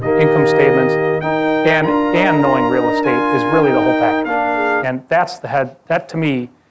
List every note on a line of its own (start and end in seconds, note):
0.00 1.22 D#3
0.00 1.22 A#3
0.00 1.21 G4
0.00 1.20 D#5
1.20 1.83 D#4
1.20 4.54 A#4
1.20 1.81 G5
1.82 3.66 D4
1.82 2.13 F4
1.82 3.04 A#5
2.13 2.42 D#4
2.42 2.72 F4
2.73 3.03 D#4
3.04 3.65 F4
3.04 3.62 G#5
3.62 4.25 D#4
3.62 4.26 D#4
3.62 4.23 G5
4.24 4.84 A#3
4.24 4.84 D4
4.24 4.84 F5
4.54 4.84 G#4